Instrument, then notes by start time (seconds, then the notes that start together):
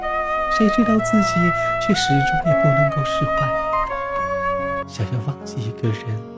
flute
0.00 D#5
0.97 E5
1.94 F#5
2.44 E5
2.89 D#5
3.88 C#5